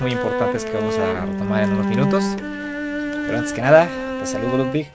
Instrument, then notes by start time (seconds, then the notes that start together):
cello
0.00 B3
0.55 A3
1.18 G3
2.39 D4
3.59 C4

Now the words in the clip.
muy importantes que vamos a retomar en unos minutos. Pero antes que nada, te saludo Ludwig,